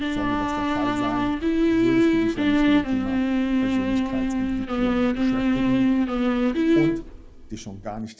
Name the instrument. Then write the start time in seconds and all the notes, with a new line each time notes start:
viola
0.00 D4
1.41 E4
2.37 D4
2.84 C4
4.68 B3
5.14 C4
6.07 B3
6.54 E4